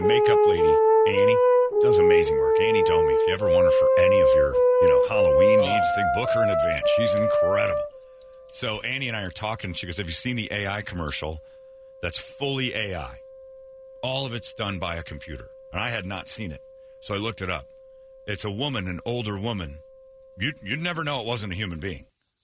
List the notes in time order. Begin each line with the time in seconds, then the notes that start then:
0.00 G#4
0.57 A4
1.12 B4
1.71 G#4
2.25 A4
3.39 C5
4.51 B4
5.10 C5
5.66 F5
6.23 E5
6.81 D5
7.91 C5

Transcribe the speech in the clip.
makeup lady, Annie, does amazing work. Annie Domi, if you ever want her for any of your, you know, Halloween Oh. needs, think book her in advance. She's incredible. So Annie and I are talking. She goes, "Have you seen the AI commercial? That's fully AI. All of it's done by a computer." And I had not seen it, so I looked it up. It's a woman, an older woman. You you'd never know it wasn't a human being.